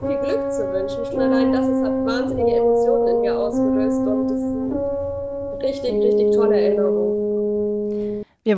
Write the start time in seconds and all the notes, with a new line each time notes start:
0.01 C#4
1.14 C4
2.38 A#3
3.51 C4
4.71 C#4
5.88 G#3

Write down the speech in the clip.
viel Glück zu wünschen. Schon allein das, es hat wahnsinnige Emotionen in mir ausgelöst und es ist ein richtig, richtig tolle Erinnerung. Wir